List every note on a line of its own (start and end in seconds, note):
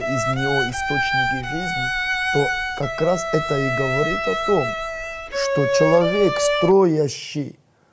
0.00 0.35 E5
0.35 0.71 F#5
0.72 1.42 G5
1.42 2.82 F#5
2.82 5.29 E5
5.31 6.00 C#5
6.00 6.70 D5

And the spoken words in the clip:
из него источники жизни, то как раз это и говорит о том, что человек, строящий